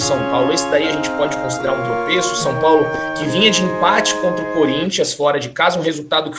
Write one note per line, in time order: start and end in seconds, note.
0.00 0.77 C#4
0.00 0.79 F4
0.00 1.60 G#4
0.00 0.80 C#5
0.77 1.58 C4
0.77 1.59 D#4
0.77 2.43 F5
1.59 2.40 A#3
1.59 2.40 F4
1.59 3.26 C#5
2.40 3.21 D#3
2.40 4.86 D#4
2.40 3.24 G5
3.23 4.86 G#3
3.23 4.86 C5
3.23 4.86 G#5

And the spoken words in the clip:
São Paulo. Esse daí a gente pode considerar um tropeço. São Paulo que vinha de empate contra o Corinthians fora de casa, um resultado que